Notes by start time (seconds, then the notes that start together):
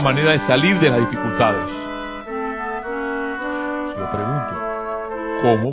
0.00 G2 D4 G4 B4
0.57 G3
0.83 C5
1.12 F#3 A4 D5
1.66 G#3 B4 E5
2.24 A3 C4 A4
2.56 B3
2.81 A#3 C#4 F#4
3.36 B3 D4 D5
3.94 G#3 B3 E4
4.51 A3 C#5
5.09 E4 A4 C5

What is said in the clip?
manera de salir de las dificultades. Entonces yo pregunto, ¿cómo